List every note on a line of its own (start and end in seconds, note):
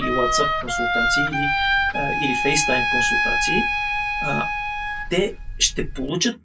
0.00 0.63 D#5
0.67 1.30 F5
1.31 1.93 G5
1.93 5.09 G#5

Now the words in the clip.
или WhatsApp консултации или, а, или FaceTime консултации, а, те ще получат